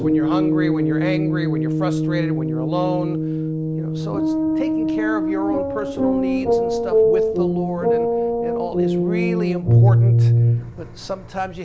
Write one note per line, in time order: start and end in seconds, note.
0.00 4.12 D#3
4.12 5.50 D#4
5.50 5.97 C#4
5.97 6.44 C4
6.45 6.89 A#3
6.89 7.34 A3
7.34 7.80 F3
7.81 8.72 A#3
8.72 9.65 F3
9.66 10.58 A#2